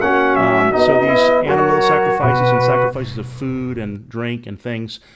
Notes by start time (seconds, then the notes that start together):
0.00 A#3 C#4 F#4 F#5
0.36 F#3 E5
0.71 B3 D#4 D#5
1.07 E4 B4
1.47 F#3 F#4 A#4 C#5
2.21 B2 B4